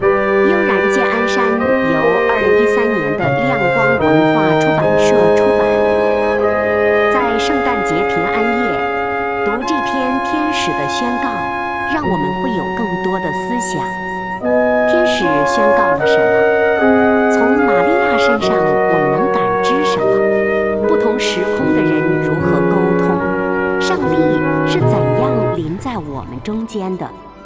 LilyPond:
<<
  \new Staff \with { instrumentName = "trumpet" } { \time 4/4 \tempo 4 = 75 d''2 dis''2 | f''4 g''4 gis''2 | dis''4 f''2. | gis''2. ais''4~ |
ais''2 gis''2 | fis''2 f''4 dis''4 | cis''4 dis''4 b'2~ | b'4 ais'4 b'4 gis'4 | }
  \new Staff \with { instrumentName = "horn" } { \time 4/4 b'2 c''2 | cis''8 c''8 ais'4 c''2~ | c''4 cis''2.~ | cis''1~ |
cis''2 dis''4 cis''4 | dis''2 cis''4 ais'4~ | ais'2~ ais'8 gis'8 fis'4 | gis'4 fis'2. | }
  \new Staff \with { instrumentName = "trombone" } { \time 4/4 g'2. gis'4~ | gis'4 dis'2. | gis'1 | f'2. fis'4~ |
fis'2. f'4 | ais'4 gis'2 fis'4~ | fis'4 dis'2. | cis'2 b8 cis'8 dis'4 | }
  \new Staff \with { instrumentName = "tuba" } { \time 4/4 g2 c'8 ais8 gis4 | cis4 dis4 gis2~ | gis4 cis'2.~ | cis'2. fis4~ |
fis2 b4 cis'4~ | cis'4 c'4 cis'4 fis4~ | fis4 g4 gis4 dis4 | f4 fis4 dis4 b,4 | }
>>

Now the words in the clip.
悠然见安山由二零一三年的亮光文化出版社出版。在圣诞节平安夜，读这篇天使的宣告，让我们会有更多的思想。天使宣告了什么？从玛利亚身上，我们能感知什么？不同时空的人如何沟通？上帝是怎样临在我们中间的？